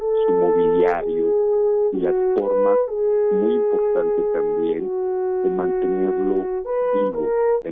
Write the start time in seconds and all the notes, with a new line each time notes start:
0.00 A4
0.98 G#4
1.93 F#4
2.41 B4
2.87 G#4
4.77 F#4
6.65 B4
7.14 A#4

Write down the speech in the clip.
su mobiliario y las formas, muy importante también, de mantenerlo vivo, de